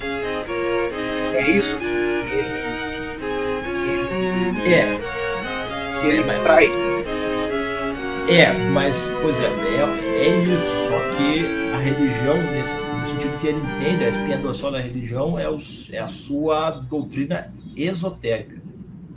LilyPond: <<
  \new Staff \with { instrumentName = "violin" } { \time 4/4 \tempo 4 = 132 f''8 dis''8 cis''4 dis''4 f''8 fis''8 | gis''4 fis''2 gis''4~ | gis''4 ais''4 gis''4 fis''4~ | fis''8 f''4 dis''4 cis''4 dis''8~ |
dis''8 e''4 fis''2 dis''8~ | dis''4 e''4 c''4 d''4 | e''8 f''8 g''4 fis''2~ | fis''2 g''2 | }
  \new Staff \with { instrumentName = "violin" } { \time 4/4 gis'4 ais'4 gis'2 | ais'2. gis'4 | cis''2 c''4 cis''4 | dis''4 cis''8 c''4 ais'4 gis'8~ |
gis'4. fis'4 ais'4 b'8~ | b'2 a'4 g'4~ | g'4 a'2.~ | a'2 ais'2 | }
  \new Staff \with { instrumentName = "viola" } { \time 4/4 cis'8 dis'8 f'4 dis'4 cis'8 dis'8 | f'4 dis'2. | f'4 fis'8 f'8 dis'4 ais'4 | gis'2 fis'8 f'4 dis'8~ |
dis'8 cis'2 fis'4.~ | fis'4 e'2 d'4 | c'8 d'8 e'4 d'2~ | d'1 | }
  \new Staff \with { instrumentName = "cello" } { \time 4/4 cis'8 c'8 ais4 c'4 cis'4 | d'4 dis'2 c'4 | cis'4 fis4 gis4 ais4 | c'8 cis'4 gis4 ais4 c'8~ |
c'8 cis'4 ais4 fis4 b8~ | b8 a8 gis4 a4 b4 | c'4 cis'4 d'2 | d2 g2 | }
>>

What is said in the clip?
É isso que, que ele que ele É, que ele É, mas- traz. É, mas, pois é, é, é isso, só que a religião, nesse, no sentido que ele entende, a espinha dorsal da religião é, os, é a sua doutrina esotérica.